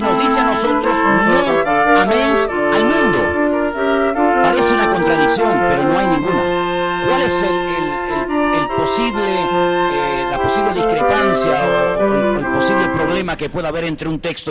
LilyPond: <<
  \new Staff \with { instrumentName = "flute" } { \time 4/4 \tempo 4 = 145 a'4. b'8 c''4 d''8 e''8 | f''4 e''4 d''2~ | d''4 e''4 f''4 g''4~ | g''4 f''4 g''4 a''4~ |
a''1 | ais''2 a''2~ | a''4 g''4 f''4 e''4 | d''2 c''2 | }
  \new Staff \with { instrumentName = "oboe" } { \time 4/4 e'2 a'4. cis''8 | d''4 cis''4 a'2~ | a'8 ais'4. a'4 d''4 | g'4 a'4 c''2~ |
c''1 | d''4 c''2.~ | c''2~ c''8 d''4 c''8~ | c''4 b'4 g'2 | }
  \new Staff \with { instrumentName = "clarinet" } { \time 4/4 c'4. d'8 e'4 f'8 g'8 | a'8 ais'8 a'8 g'8 f'2~ | f'4 g'4 f'2 | e'4 f'4. e'8 f'4~ |
f'1~ | f'4 g'4 f'2~ | f'4 g'4 a'8 g'4. | a'4 g'8 f'8 e'2 | }
  \new Staff \with { instrumentName = "bassoon" } { \time 4/4 a2~ a8 g8 f8 e8 | d8 d'8 a4 d2 | d'4 cis'4 d'8 c'8 ais8 a8 | ais4 a8 f8 c'4 f4~ |
f2. f'8 e'8 | d'4 e'4 f'4 f4 | f'4 e'4 a8 b8 c'4 | f4 g4 c2 | }
>>